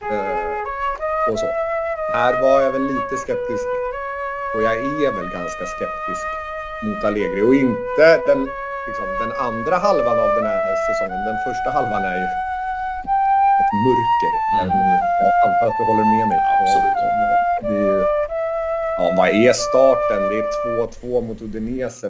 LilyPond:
\new Staff \with { instrumentName = "flute" } { \time 4/4 \tempo 4 = 92 gis'4 cis''8 dis''8 e''4 dis''4 | cis''4 b'4 cis''2 | dis''2. b'4~ | b'4 cis''2 d''4 |
e''4 fis''2. | g''4 ais''4 a''8 g''8 f''4 | a''4 g''4 f''4 d''4 | e''2 d''2 | }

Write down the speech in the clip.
Eh, och så. Här var jag väl lite skeptisk och jag är väl ganska skeptisk mot Allegri och inte den, liksom, den andra halvan av den här säsongen. Den första halvan är ju ett mörker. Mm. Jag antar att du håller med mig. absolut. Och, det är ju, ja, vad är starten? Det är 2-2 mot Udinese.